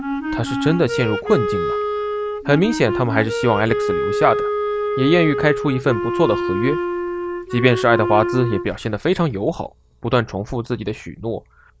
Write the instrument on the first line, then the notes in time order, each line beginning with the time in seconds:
clarinet
0.00 C#4
0.20 D#4
0.41 C#4
0.86 A#4
1.23 G#4
2.42 C#4
2.60 D#4
2.84 F4
3.03 C#4
3.25 A#4
3.65 G#4
5.84 F4
7.46 F#4
7.85 F4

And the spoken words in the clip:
他是真的陷入困境了。很明显，他们还是希望 Alex 留下的，也愿意开出一份不错的合约。即便是爱德华兹也表现得非常友好，不断重复自己的许诺，